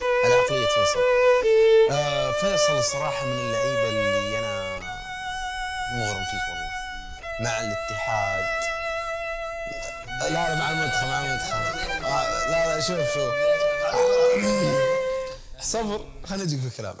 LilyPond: \new Staff \with { instrumentName = "violin" } { \time 4/4 \tempo 4 = 125 b'4 d''4 b'4 a'4 | d''2 cis''2~ | cis''2 fis''2~ | fis''2. e''4~ |
e''1~ | e''4 fis''2. | e''8 fis''16 g''16 e''2 d''4~ | d''4 b'4 c''2 | }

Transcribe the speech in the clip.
على عقلية فيصل. أه فيصل الصراحة من اللعيبة اللي أنا مغرم فيه والله. مع الاتحاد. لا لا مع المنتخب مع المنتخب. آه لا لا شوف شوف. صبر خلينا نجيك في الكلام.